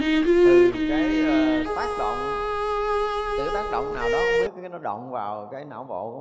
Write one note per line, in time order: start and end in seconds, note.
0.00 0.23 D#4
0.24 0.71 F4
0.74 1.65 D#4
1.65 3.99 G#4
4.00 4.47 A#4